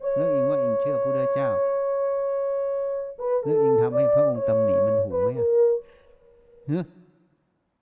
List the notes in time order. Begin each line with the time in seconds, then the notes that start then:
0.00 C#5
3.18 B4
3.43 A4
3.91 D5
4.35 C#5
5.10 B4
5.35 A#4